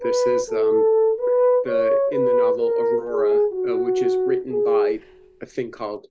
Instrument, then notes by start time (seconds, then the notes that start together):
horn
0.00 B4
0.48 A4
1.18 B4
1.64 C#5
2.11 B4
2.58 A#4
3.09 G#4
3.50 F#4
4.49 G#4